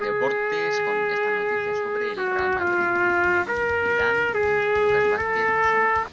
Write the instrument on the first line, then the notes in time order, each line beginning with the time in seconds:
trumpet
0.00 G#4
2.17 F#4
2.59 F4
3.47 A#4
4.34 G#4
5.17 A4